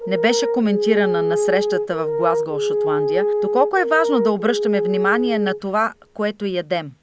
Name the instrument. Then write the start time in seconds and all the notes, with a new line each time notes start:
horn
0.00 A#4
0.62 G#4
1.90 A#4
2.47 G#4
3.73 A#4
4.36 G#4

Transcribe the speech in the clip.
не беше коментирана на срещата в Глазго, Шотландия. Доколко е важно да обръщаме внимание на това, което ядем?